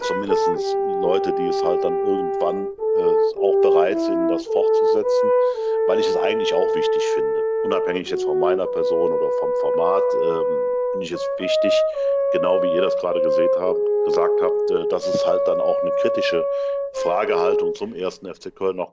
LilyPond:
\new Staff \with { instrumentName = "horn" } { \time 4/4 \tempo 4 = 108 b'8 a'8 g'2.~ | g'4 a'4 g'4 e'4 | a'4 b'4 a'2~ | a'2~ a'8 fis'4 b'8~ |
b'1 | cis''8 dis''4 cis''2 c''8~ | c''8 gis'2~ gis'8 cis''4~ | cis''2~ cis''8 c''8 gis'4 | }